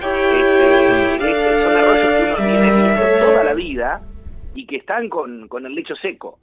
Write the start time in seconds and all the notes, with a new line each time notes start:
0.00 E4 G4 C#5 G5
1.18 D4 A4 D5 F5
2.37 G3 A#4 E5
2.95 A3 A4 C#5